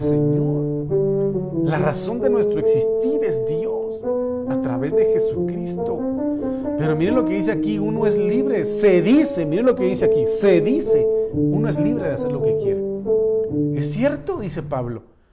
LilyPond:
\new Staff \with { instrumentName = "tuba" } { \time 4/4 \tempo 4 = 138 d2 g4 fis8 e8 | fis4 gis4 a2~ | a4~ a16 b4 c'4 a8.~ | a16 f4 ais8 c'8 d'8 c'8 d'8 ais16~ |
ais16 dis'4 dis4 gis4.~ gis16~ | gis4 cis'4. b8 a4 | gis4 a4 d4 d'8 cis'8 | b8 a8 g4 a4 d4 | }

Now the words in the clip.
Señor, la razón de nuestro existir es Dios a través de Jesucristo. Pero miren lo que dice aquí, uno es libre, se dice, miren lo que dice aquí, se dice, uno es libre de hacer lo que quiera. Es cierto, dice Pablo,